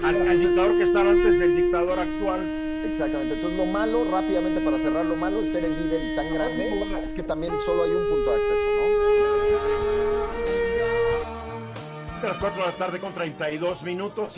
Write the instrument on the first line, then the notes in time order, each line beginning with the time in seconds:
viola
0.00 F4
1.89 D#4
7.48 G#4
10.32 A#4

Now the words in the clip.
al, dictador que estaba antes del dictador actual. Exactamente. Entonces, lo malo, rápidamente para cerrar, lo malo es ser el líder y tan grande, es que también solo hay un punto de acceso, ¿no? A las 4 de la tarde con 32 minutos.